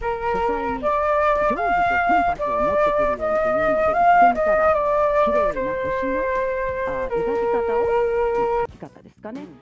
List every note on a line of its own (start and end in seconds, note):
0.01 0.80 A#4
0.81 1.56 D5
1.56 2.35 F5
2.38 3.17 D5
3.18 3.93 D#5
3.93 4.33 F5
4.34 4.74 D#5
4.74 5.53 D5
5.54 7.09 C5
7.09 8.66 A#4